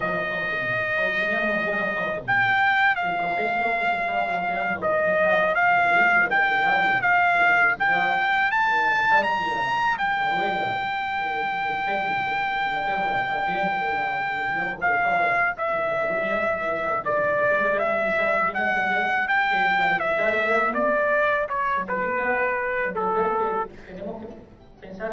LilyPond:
\new Staff \with { instrumentName = "trumpet" } { \time 4/4 \tempo 4 = 81 dis''2. g''4 | f''2~ f''8 dis''4 f''8~ | f''8 g''4 f''4 g''4 a''8~ | a''8 ais''4 g''2~ g''8~ |
g''1 | f''4 e''2 d''4 | e''4 fis''4 g''4 e''4 | d''4 cis''8 b'4. a'4 | }